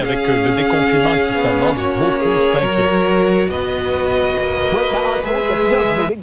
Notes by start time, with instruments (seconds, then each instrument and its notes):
0.00 viola C#4, cello C#4, violin G#4 F5
1.34 cello B3
1.75 cello A#3, violin F#4 C#5
2.19 violin G#4
2.61 cello F#3, viola F#4, violin A#4
3.48 cello B3, violin B4 D#5
4.38 cello A#3
5.22 cello G#3, viola G#4, violin E5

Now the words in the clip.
avec le déconfinement qui s'amorce, beaucoup s'inquiètent. Oui, ben, entre autres, il y a plusieurs dynamiques